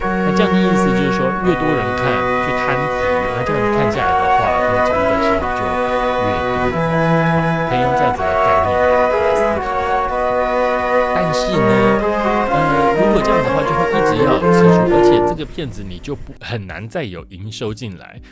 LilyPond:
<<
  \new Staff \with { instrumentName = "flute" } { \time 4/4 \tempo 4 = 125 cis''2. dis''4~ | dis''2.~ dis''8. e''16~ | e''16 fis''4 dis''4 e''4 dis''8.~ | dis''2 gis''2 |
fis''4 e''4 dis''4 e''4 | fis''4 dis''2.~ | dis''2 f''4 dis''4 | cis''4 c''8 cis''16 dis''16 c''4 ais'4 | }
  \new Staff \with { instrumentName = "viola" } { \time 4/4 ais'2. b'4~ | b'1~ | b'16 cis''4. b'4 ais'8 b'8.~ | b'1~ |
b'4 cis''4 b'2 | cis''4 b'2. | cis''4 c''4. ais'4 c''8~ | c''8 ais'4 a'16 g'16 a'4 f'4 | }
  \new Staff \with { instrumentName = "trombone" } { \time 4/4 fis'1~ | fis'2.~ fis'16 gis'8.~ | gis'16 fis'2 e'4 fis'8.~ | fis'2 e'2~ |
e'4 fis'2 gis'4 | fis'1 | ais'4 gis'8 fis'8 f'4 dis'8 c'8 | cis'8 f'8 fis'8 c'8 f'8 dis'8 d'4 | }
  \new Staff \with { instrumentName = "cello" } { \time 4/4 fis2. b,4~ | b,2~ b,16 b8 ais8 gis8.~ | gis16 ais4 b4 cis'4 b8.~ | b4~ b16 b,8. e2 |
b4 ais4 b4 ais8 gis8 | ais4 b2. | g4 gis4 cis'4 g8 a8 | ais4 dis4 f4 ais,4 | }
>>